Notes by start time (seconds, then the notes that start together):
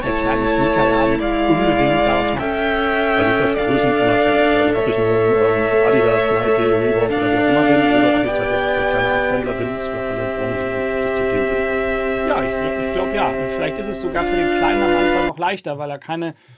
0.00 A3 E4 C#5 A5
1.19 G#3 D5 F5
2.38 C#4 A4 E5 G5
3.54 D4 D5 F5
4.73 A3 C#5 E5
7.09 D4 D5 F5
8.25 B3 G4 G5
9.44 C4 C5 E5
14.14 D4 F4 F5
14.73 B4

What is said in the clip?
der kleine Sneakerladen unbedingt da was machen. Also ist das größenunabhängig. Also ob ich nun ähm, Adidas, Nike, Reebok oder wie auch immer bin oder ob ich tatsächlich der kleine Einzelhändler bin, ist für alle Branchen und Disziplinen sinnvoll. Ja, ich, ich glaube ja. Vielleicht ist es sogar für den Kleinen am Anfang noch leichter, weil er keine